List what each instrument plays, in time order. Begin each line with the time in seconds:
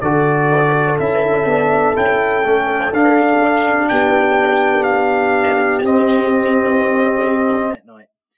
0.00 tuba D3, trombone F#4, horn A4, trumpet D5
0.99 tuba C#4, trombone E4, trumpet E5
1.45 tuba B3, trombone D4
1.94 tuba C#4, trombone E4, trumpet G5
2.44 tuba A3, trombone C#4
2.93 tuba D4, trombone D4, trumpet F5
3.88 tuba B3, horn G4, trumpet G5
4.83 trumpet F5
5.82 tuba C4, trombone C4, trumpet D#5